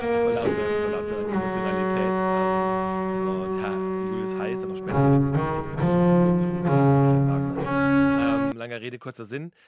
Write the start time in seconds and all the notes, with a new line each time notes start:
0.00 A#3
0.46 G#3
1.32 F#3
4.91 C#3
5.35 D#3
5.80 F3
6.67 C#3
7.64 C#4